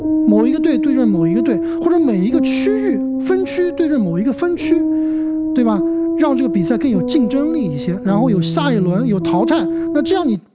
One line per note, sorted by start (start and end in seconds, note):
0.00 1.11 D#4
1.11 2.27 E4
2.30 3.40 C4
3.40 4.55 C#4
4.59 5.72 D#4
5.72 6.88 E4
6.92 8.05 B3
8.05 9.19 E3
9.19 10.35 E4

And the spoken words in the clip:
某一个队对阵某一个队，或者每一个区域分区对阵某一个分区，对吧？让这个比赛更有竞争力一些，然后有下一轮有淘汰。那这样你。